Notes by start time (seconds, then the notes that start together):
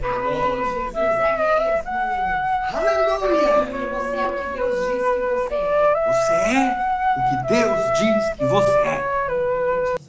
0.01 B4
0.93 E5
1.37 D#5
1.59 E5
1.84 F#5
2.72 E5
3.20 D5
3.71 C#5
4.57 B4
5.50 D5
5.94 E5
6.53 F#5
7.42 E5
8.38 D5
8.84 C#5
9.28 B4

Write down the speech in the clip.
é. Amém, Jesus. É mesmo. Aleluia! Aleluia. Você é o que Deus diz que você é. Você é o que Deus diz que você é. E a Bíblia diz